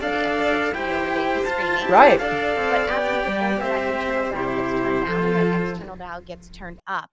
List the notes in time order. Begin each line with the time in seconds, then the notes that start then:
0.00 D4 A4 D5 F5
0.71 E4 G4 C5 G5
1.44 F4 A5
1.80 E4 G4
2.18 D4 A4 D5 F5
2.55 C4
2.87 B3 G4 G5
3.27 G3
3.60 C4 C5 E5
4.34 C3 E4 G4 C5
5.06 F3 F4 A4